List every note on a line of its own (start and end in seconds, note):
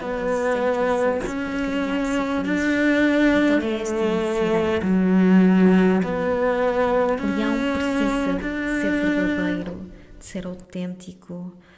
0.00 1.20 B3
1.26 2.44 C#4
2.44 3.61 D4
3.61 4.81 A3
4.82 6.02 F#3
6.02 7.18 B3
7.18 8.38 C#4
8.41 9.61 D4